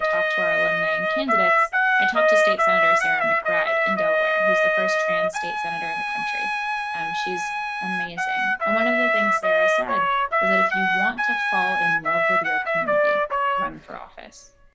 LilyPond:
\new Staff \with { instrumentName = "trumpet" } { \time 4/4 \tempo 4 = 140 dis''2. e''4 | fis''4 dis''4 e''4 fis''8 e''8 | dis''8 e''8. dis''2~ dis''8.~ | dis''8 gis''2.~ gis''8~ |
gis''2. fis''4 | e''2 dis''4 cis''4 | e''4 fis''4 gis''2 | e''4 fis''8 e''8 d''4 cis''4 | }